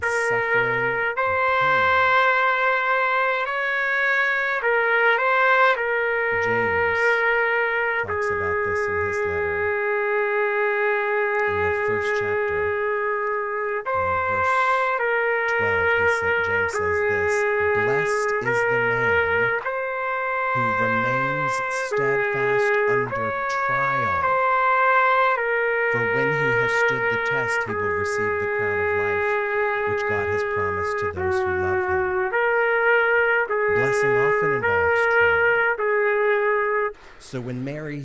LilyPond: \new Staff \with { instrumentName = "trumpet" } { \time 4/4 \tempo 4 = 52 ais'4 c''2 cis''4 | ais'8 c''8 ais'2 gis'4~ | gis'1 | c''4 ais'4. gis'4. |
ais'4 c''2 gis'4 | cis''4 c''4 ais'2 | gis'2. fis'4 | ais'4 gis'4 ais'4 gis'4 | }